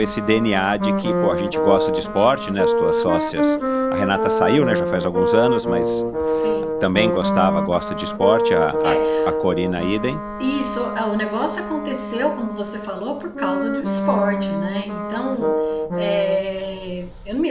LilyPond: \new Staff \with { instrumentName = "bassoon" } { \time 4/4 \tempo 4 = 117 gis4. g8 f4 dis4 | gis4 ais4 dis'8 d'8 c'4 | a4 f4 ais4 ais,4 | dis4. f8 g4 gis4 |
ais4 dis2 gis4~ | gis1~ | gis2 cis'4 g4~ | g4 gis4 dis4 f4 | }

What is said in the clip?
esse DNA de que, pô, a gente gosta de esporte, né? As tuas sócias, a Renata saiu, né? Já faz alguns anos, mas Sim. também gostava, gosta de esporte, a, é. a, a Corina Idem. Isso, é, o negócio aconteceu, como você falou, por causa do esporte, né? Então, é, eu não me